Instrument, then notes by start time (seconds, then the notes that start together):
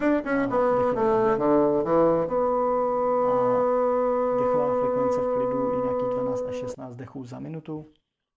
bassoon
0.00 D4
0.24 C#4
0.50 B3
0.94 A3
1.38 D3
1.84 E3
2.27 B3